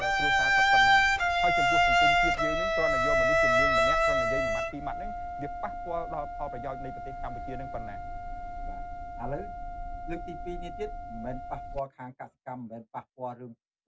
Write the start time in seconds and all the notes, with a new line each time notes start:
0.00 G5
1.19 F5
2.37 E5
4.72 F5